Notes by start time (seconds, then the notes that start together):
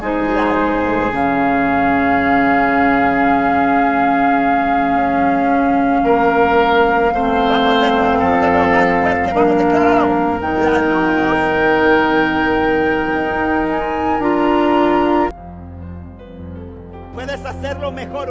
0.00 G#3 D#4 G#4 C5
1.10 C#3 C#4 F5
4.93 C#4
6.03 A#3 A#4
7.13 A3 C4 C5
8.18 F3 A4
9.30 A#3 D4 A#4
10.39 D#3 D#4 G5
13.13 D#4
13.68 G#5
14.19 D4 F4 A#5